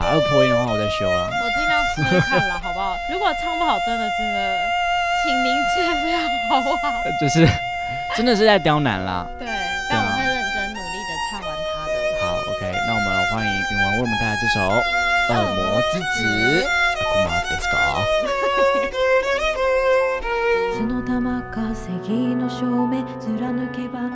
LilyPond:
\new Staff \with { instrumentName = "violin" } { \time 4/4 \tempo 4 = 92 d''4 dis''4 f''4 g''4 | f''1~ | f''1~ | f''2~ f''8 g''4.~ |
g''8 ais''4 dis''2 f''8~ | f''8 g''4 gis''4 f''4 dis''8~ | dis''8 fis''4 f''8 dis''8 f''16 fis''16 f''8 dis''8 | cis''4 c''8 cis''16 dis''16 c''4 ais'4 | }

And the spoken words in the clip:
还好要破音的话，我再修啦。我尽量试试看了，好不好？如果唱不好，真的真的，请您见谅，好不好？呃，就是真的是在刁难啦。对，但我啊会认真努力的唱完它的。好，OK，那我们欢迎允文为我们带来这首《恶魔之子》。阿库玛德斯卡。鉄の玉か正義の証明貫けば